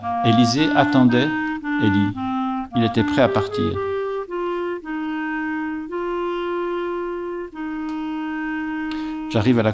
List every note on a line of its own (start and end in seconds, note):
0.02 0.55 A#3
0.55 1.06 D4
1.06 1.59 D#4
1.60 2.13 D4
2.13 2.66 C4
2.71 2.94 A#3
2.94 3.21 D4
3.23 3.48 G4
3.48 3.72 G#4
3.72 4.26 G4
4.27 4.81 F4
4.81 5.88 D#4
5.88 7.49 F4
7.52 9.66 D#4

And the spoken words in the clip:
Élisée attendait Élie. Il était prêt à partir. J'arrive à la